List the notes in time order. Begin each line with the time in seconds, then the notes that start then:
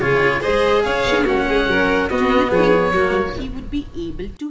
0.00 C#3 F4 G#4 C#5
0.40 G#3 G#4 C5 D#5
0.83 C#4 C#5 F5
1.06 B3
1.23 A#3 C#4 F#4 F#5
1.48 G#3 G#4
1.67 F#3 A#4
2.09 B3 F#4 D#5
2.49 F3 G#4 C#5
2.91 F#3 A#3 F#4